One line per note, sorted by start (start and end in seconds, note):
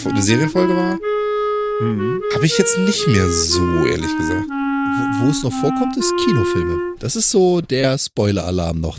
0.00 0.25 C#4
0.25 0.50 D#4
0.52 0.99 E4
0.99 1.95 G#4
1.95 2.19 F#4
2.19 2.44 G#4
2.48 2.96 A#4
2.96 3.45 G#4
3.48 3.97 F4
3.97 4.45 D#4
4.45 5.45 C#4
5.47 5.96 C4
5.96 6.96 F4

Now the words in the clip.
eine Serienfolge war, Mhm. habe ich jetzt nicht mehr so, ehrlich gesagt. wo, wo es noch vorkommt, ist Kinofilme. Das ist so der Spoiler-Alarm noch.